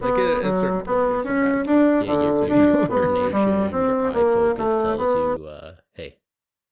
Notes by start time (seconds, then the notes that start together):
0.01 B3
0.42 F#3
0.86 B3
1.24 C#4
1.66 D4
2.06 D3
2.48 D4
2.89 B3
3.31 G3
3.71 C4
4.13 A#3
4.57 A3
4.97 B3